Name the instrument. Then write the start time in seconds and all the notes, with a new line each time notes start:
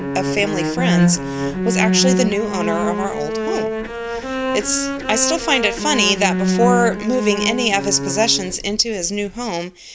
cello
0.00 C#3
0.39 D#3
0.76 F3
1.14 C#3
1.53 F#3
2.31 G#3
3.08 A3
3.86 A#3
4.22 C4
4.62 C#4
5.02 C4
5.38 A#3
5.78 G#3
6.15 F#3
6.94 G#3
7.71 C#3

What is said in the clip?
of family friends was actually the new owner of our old home. It's I still find it funny that before moving any of his possessions into his new home,